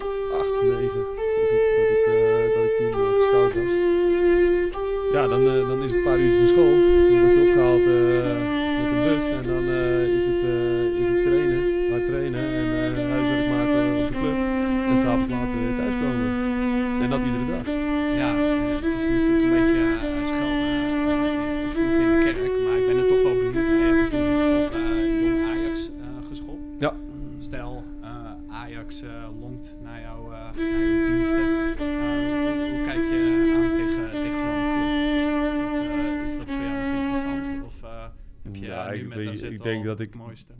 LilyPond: \new Staff \with { instrumentName = "viola" } { \time 4/4 \tempo 4 = 51 g'4 a'4. g'8 f'4 | g'4 f'2 d'4 | f'2~ f'8 dis'8 d'4 | c'4 b2 d'4 |
e'4 d'4. e'8 fis'4 | e'8 d'8 e'4 d'2~ | d'2 e'4 d'4 | e'4 d'2 cis'4 | }